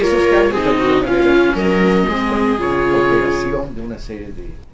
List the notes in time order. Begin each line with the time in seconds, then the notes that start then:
0.00 A#3 F4 A#4 C#5
0.50 C4 D#4 G#4 D#5
0.79 F#4
1.04 C#4 F4 F5
1.54 F#3 A#4 D#5
2.08 G#3 C4 G#4
2.58 C#3 F4 C#5